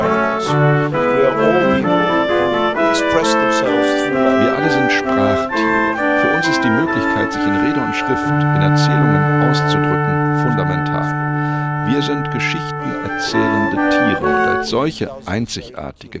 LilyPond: <<
  \new Staff \with { instrumentName = "clarinet" } { \time 4/4 \tempo 4 = 131 a'2 b'4 c''4 | d''2 e''8 d''8 c''4 | d''4 e''4 g''4 e''4 | a''4 g''2 a''4 |
fis''1~ | fis''1~ | fis''1~ | fis''8 g''8 a''4 g''4 fis''4 | }
  \new Staff \with { instrumentName = "trumpet" } { \time 4/4 cis'4 fis'4 e'2 | a'4 gis'8 a'8 b'4 a'4 | g'1 | c''4 d''4 c''8 ais'8 a'4~ |
a'1~ | a'1~ | a'1~ | a'2 d''4 cis''4 | }
  \new Staff \with { instrumentName = "saxophone" } { \time 4/4 a4 d'4 b4 a8 c'8 | d'8 e'8 f'4 e'2 | d'4 c'4 d'4 c'4 | e'4 d'4 e'2 |
d'1~ | d'1~ | d'1~ | d'4 e'4 d'4 fis'4 | }
  \new Staff \with { instrumentName = "double bass" } { \time 4/4 fis4 d4 gis4 a8 g8 | f8 c'8 b8 a8 gis4 a4 | b4 c'4 b4 c'4 | a4 b4 c'4 cis'4 |
d'2 d2~ | d1~ | d1 | d'4 cis'4 b4 a4 | }
>>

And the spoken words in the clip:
animals. We are all people who express themselves through language. Wir alle sind Sprachtiere. Für uns ist die Möglichkeit, sich in Rede und Schrift, in Erzählungen auszudrücken, fundamental. Wir sind Geschichten erzählende Tiere und als solche einzigartige